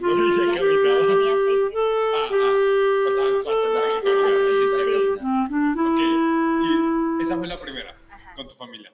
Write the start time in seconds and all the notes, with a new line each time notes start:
0.00 F4
0.57 G4
1.71 A4
2.29 G4
3.44 A4
4.02 G4
5.19 C4
5.49 D4
5.75 E4